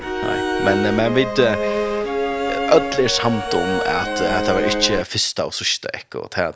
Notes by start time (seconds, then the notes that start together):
0.00 D#4 F#4 A#4 F#5
1.00 G#3 G#4 C5 D#5
2.04 C#4 C#5 F5
3.03 A#3 A#4 F#5
4.00 G#3 D#4 C5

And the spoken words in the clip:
Nei, Men men vi öll är samt om att at det var inte första och sørste ek og det